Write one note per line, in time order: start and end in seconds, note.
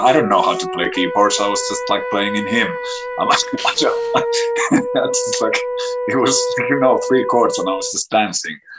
0.00 0.94 F#4
0.94 3.75 B4
3.77 4.70 A#4
4.73 7.96 B4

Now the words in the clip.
I don't know how to play keyboards. I was just like playing in HIM. I'm was, that's like it was you know three chords and I was just dancing.